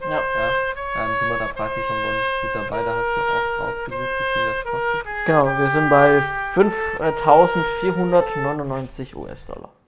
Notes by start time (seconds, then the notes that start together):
0.00 C5
0.75 C#5
1.55 C5
2.72 A#4
3.90 C5
4.64 A#4
5.04 G#4
5.44 G4
6.60 A4
7.02 A#4
8.18 A4